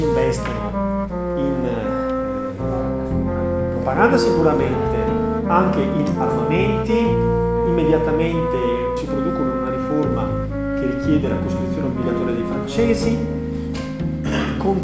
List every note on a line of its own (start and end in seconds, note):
0.00 0.35 A#3
0.35 0.71 G#3
0.71 1.07 G3
1.08 1.81 F3
1.81 2.53 C4
2.57 3.24 C3
3.24 3.96 F3
3.96 4.68 A#3
4.70 5.42 A3
5.42 6.14 G3
6.14 6.86 A3
6.86 8.29 A#3
8.29 9.02 B3
9.06 10.48 C4
10.48 11.20 C#4
11.22 11.93 F#3
11.93 12.66 G#3
12.67 13.39 C#3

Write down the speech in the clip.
investono in propaganda sicuramente, anche in armamenti, immediatamente si producono una riforma che richiede la coscrizione obbligatoria dei francesi. Con